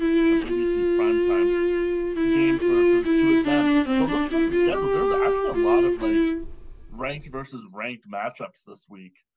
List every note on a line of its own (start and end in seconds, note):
0.00 0.43 E4
0.48 2.16 F4
2.16 2.58 E4
2.61 3.03 F4
3.04 3.44 E4
3.44 3.85 D4
3.85 4.06 C4
4.08 4.29 D4
4.31 4.51 E4
4.51 4.73 F4
4.73 5.54 G4
5.54 5.97 F4
6.01 6.44 E4